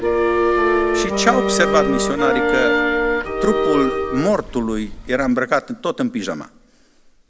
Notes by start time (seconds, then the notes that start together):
0.00 A#3 F4 A#4 D5
0.55 A3
1.07 G3 G4 D#5
2.16 A#3 D4 F5
3.24 D#3 G4 D#5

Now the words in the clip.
Și ce au observat misionarii? Că trupul mortului era îmbrăcat tot în pijama.